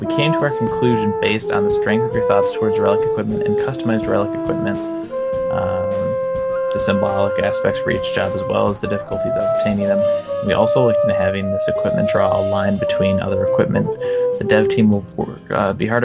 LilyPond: \new Staff \with { instrumentName = "horn" } { \time 4/4 \tempo 4 = 129 e'4 a'2 gis'4 | a'8 b'4 a'4. gis'4 | e'2. c''4~ | c''1~ |
c''2. d''8 e''8~ | e''4 d''4 cis''8 d''4.~ | d''8 dis''2. d''8~ | d''8 c''4 b'16 a'16 b'4 g'4 | }